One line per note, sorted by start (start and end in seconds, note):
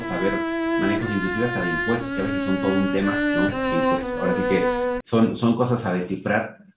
0.00 1.00 E4
1.01 1.99 F4
1.99 2.99 C#4
3.02 3.50 D4
3.50 4.00 C4
4.01 5.00 B3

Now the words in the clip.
Saber manejos inclusive hasta de impuestos, que a veces son todo un tema, ¿no? Y pues ahora sí que son, son cosas a descifrar.